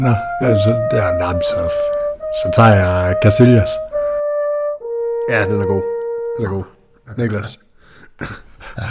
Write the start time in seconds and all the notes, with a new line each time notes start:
0.00 F5
0.43 D#5
1.30 D5
2.20 D#5
3.91 D5
4.80 A#4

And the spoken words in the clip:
Nå, altså, ja, nej, så, så tager jeg Casillas. Ja, den er god. Den er god. Niklas.